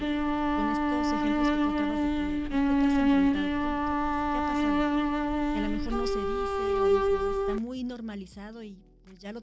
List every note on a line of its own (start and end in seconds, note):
0.00 2.50 D4
2.50 3.35 C#4
3.35 5.88 D4
5.90 7.58 G4